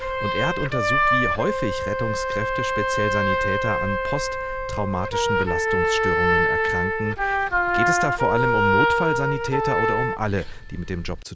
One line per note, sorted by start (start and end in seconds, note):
0.00 0.68 C5
0.70 1.38 D5
1.38 5.11 C5
5.11 5.45 A#4
5.45 7.16 A4
7.16 7.50 G4
7.50 8.18 F4
8.18 9.51 A#4
9.51 10.19 A4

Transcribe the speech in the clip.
und er hat untersucht, wie häufig Rettungskräfte, speziell Sanitäter, an posttraumatischen Belastungsstörungen erkranken. Geht es da vor allem um Notfallsanitäter oder um alle, die mit dem Job zu